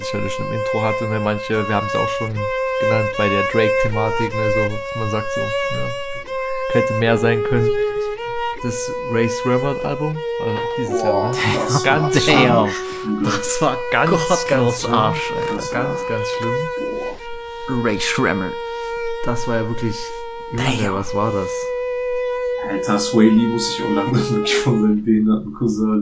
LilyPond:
\new Staff \with { instrumentName = "violin" } { \time 4/4 \tempo 4 = 77 c''2 cis''4 c''4 | cis''8 c''8 ais'8 c''8 cis''2 | c''4 gis'4. ais'8 b'4~ | b'4 ais'4 fis'2~ |
fis'4 b'2 ais'4 | b'2 ais'2~ | ais'2. b'4~ | b'2 ais'4 gis'4 | }